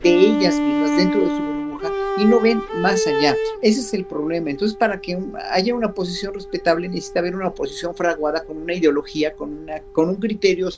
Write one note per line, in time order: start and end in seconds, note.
0.02 1.78 D4
1.78 2.68 G4
2.68 3.55 A4
3.55 10.71 G4